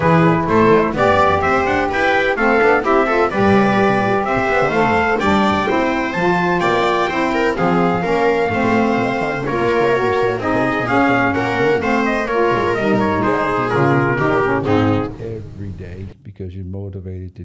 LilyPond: <<
  \new Staff \with { instrumentName = "trumpet" } { \time 4/4 \tempo 4 = 127 b'4 c''4 d''4 e''8 fis''8 | g''4 f''4 e''4 d''4~ | d''4 e''4 f''4 g''4~ | g''4 a''4 g''2 |
f''1 | cis''2 dis''4 f''4 | fis''4 f''8 dis''8 cis''4 dis''8 cis''8 | c''4 ais'2 gis'4 | }
  \new Staff \with { instrumentName = "viola" } { \time 4/4 gis'4 a'4 d''4 c''4 | b'4 a'4 g'8 a'8 b'4~ | b'4 c''2 d''4 | c''2 d''4 c''8 ais'8 |
gis'4 ais'4 c''2 | ais'2 gis'2 | ais'4 c''4 ais'2 | gis'2 g'4 dis'4 | }
  \new Staff \with { instrumentName = "saxophone" } { \time 4/4 e'2 g'2~ | g'4 c'8 d'8 e'8 f'8 g'4~ | g'2 a'4 d'4 | e'4 f'2 e'4 |
c'4 cis'4 c'2 | f'4 fis'4 dis'4 cis'4~ | cis'4 c'4 f'4 dis'4~ | dis'4 f'4 dis'8 cis'8 c'4 | }
  \new Staff \with { instrumentName = "double bass" } { \time 4/4 e4 a4 b4 c'8 d'8 | e'4 a8 b8 c'4 g4~ | g4 c'8 b8 a4 g4 | c'4 f4 ais4 c'4 |
f4 ais4 a2 | ais2 c'4 cis'4 | ais4 a4 ais8 gis8 g4 | gis4 cis4 dis4 gis,4 | }
>>